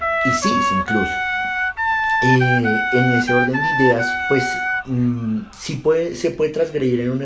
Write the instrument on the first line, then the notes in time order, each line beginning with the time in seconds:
trumpet
0.00 E5
0.41 C#5
0.86 F#5
1.76 A5
2.40 G5
2.63 F#5
3.26 G5
3.52 A5
3.98 F#5